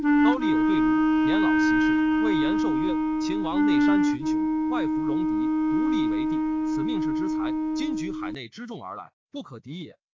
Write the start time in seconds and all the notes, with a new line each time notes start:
0.00 D4
0.36 D#4
3.50 D4
4.16 D#4